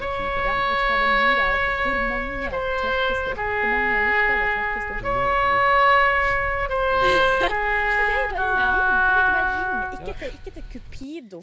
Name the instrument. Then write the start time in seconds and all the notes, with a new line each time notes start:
oboe
0.00 C#5
2.52 C5
3.36 G#4
5.03 C#5
6.69 C5
7.49 G#4
8.36 F#4